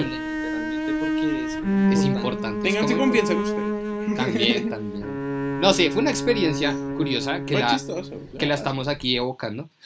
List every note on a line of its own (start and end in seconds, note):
0.00 1.62 D#4
1.63 2.17 G3
2.17 5.00 G#3
5.01 8.25 C#3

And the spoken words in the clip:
bailen literalmente porque es como importante. Es importante. como confianza en ustedes. También, también. No sé, fue una experiencia curiosa que Fue la, chistoso. que la estamos aquí evocando.